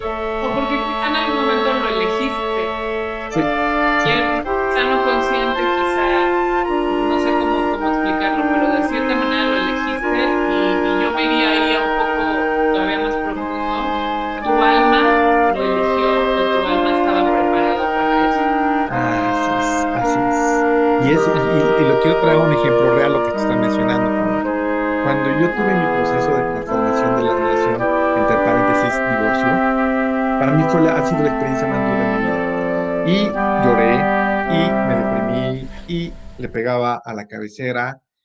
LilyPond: <<
  \new Staff \with { instrumentName = "flute" } { \time 4/4 \tempo 4 = 54 e''2. f''4 | g''4 a''4 ais''4 g''4 | gis''2 g''2 | gis''4 g''8 f''8 dis''4 f''4 |
g''4 f''2 dis''4 | d''4 dis''4 c''4 gis'4 | c''4 d''4 e''2~ | e''4 d''2 e''4 | }
  \new Staff \with { instrumentName = "oboe" } { \time 4/4 cis''2. d''4 | c''2 ais'2 | c''4 ais'2. | c''4 d''4 c''4. ais'8~ |
ais'4 c''4 ais'2~ | ais'2 gis'2 | e'8 a'8 g'2. | a'2 g'2 | }
  \new Staff \with { instrumentName = "clarinet" } { \time 4/4 a'1 | g'4 f'2 dis'4~ | dis'4 f'4 dis'2~ | dis'4 d'4 g'4 f'4 |
dis'8 d'8 dis'4 d'4 g'4 | f'4 dis'2 b4 | c'8 f'8 e'8 d'8 c'2~ | c'2 b4 g4 | }
  \new Staff \with { instrumentName = "bassoon" } { \time 4/4 a2. d'4 | e'4 f'4 d'4 dis'8 d'8 | c'4 d'4 dis'4 dis4 | gis4 ais4 c'4 d'4 |
dis'4 gis4 ais4 dis4 | ais4 g4 gis4 e4 | a4 b4 c'4. b8 | a8 g8 f4 g4 c4 | }
>>